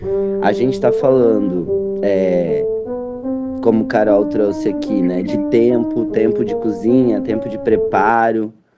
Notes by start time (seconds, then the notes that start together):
0.01 G3
0.81 A3
1.00 B3
1.20 C4
1.66 G3
2.45 A3
2.85 B3
3.22 C4
4.05 D4
4.46 D#4
4.66 D4
4.86 C4
5.27 D4
5.68 D#4
6.10 G#3
6.47 A#3
6.87 C4
7.29 C#4
7.70 A3
7.92 G#3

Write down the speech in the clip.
A gente tá falando, é, como Carol trouxe aqui, né? De tempo, tempo de cozinha, tempo de preparo,